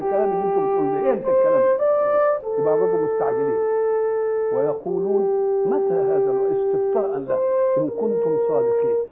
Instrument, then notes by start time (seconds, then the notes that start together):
horn
0.00 G4
1.23 C5
1.79 D5
2.42 A4
4.85 G4
7.26 C5
7.87 A#4